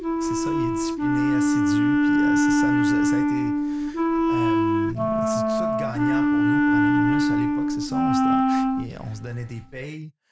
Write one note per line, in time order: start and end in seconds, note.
0.00 0.97 E4
0.97 3.92 D4
3.93 4.92 E4
4.94 5.92 A3
5.94 7.88 D4
7.88 8.86 C4